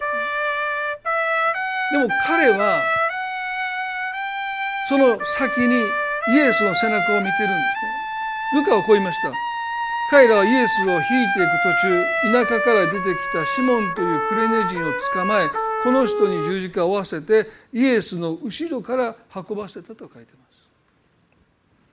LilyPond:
\new Staff \with { instrumentName = "trumpet" } { \time 4/4 \tempo 4 = 116 d''2 e''4 fis''4 | g''4 e''4 fis''2 | g''2 d''2 | e''4 f''4 g''4 a''4~ |
a''2 ais''2 | a''4 g''4 f''4 e''4 | d''4 cis''2 a'4~ | a'8 b'8 cis''4 a'4 gis'4 | }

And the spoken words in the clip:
でも彼はその先にイエスの背中を見てるんですね。ルカはこう言いました。彼らはイエスを引いていく途中田舎から出てきたシモンというクレネ人を捕まえこの人に十字架を合わせてイエスの後ろから運ばせたと書いてます。